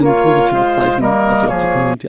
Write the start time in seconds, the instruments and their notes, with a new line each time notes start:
0.00 bassoon A#3, clarinet F4, oboe C#5, flute F5
0.52 bassoon G#3, oboe C5
0.99 bassoon G3, clarinet A#3, oboe A#4, flute D#5
1.48 bassoon F3, oboe G#4, flute C#5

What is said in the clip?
ein positives Zeichen, dass sie auf die Community